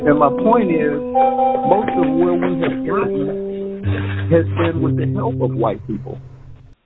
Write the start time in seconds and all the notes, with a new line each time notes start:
0.00 B3
1.93 C4
2.86 G3
3.83 G2
4.75 C3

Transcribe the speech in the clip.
And my point is, most of where we have gotten has been with the help of white people.